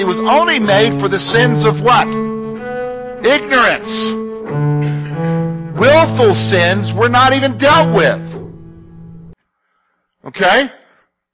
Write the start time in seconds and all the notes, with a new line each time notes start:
0.00 A3
0.65 C#3
1.31 D3
1.97 A3
2.58 B3
3.21 G#3
3.83 A3
4.49 D3
5.14 E3
5.79 A2
7.70 E3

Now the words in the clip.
it was only made for the sins of what? Ignorance. Willful sins were not even dealt with. Okay?